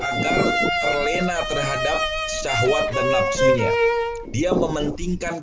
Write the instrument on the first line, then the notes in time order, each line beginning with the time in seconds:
violin
0.00 F5
1.34 D#5
2.47 F5
2.67 D#5
2.92 C#5
3.36 C5
3.57 A#4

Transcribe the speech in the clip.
agar terlena terhadap syahwat dan nafsunya. Dia mementingkan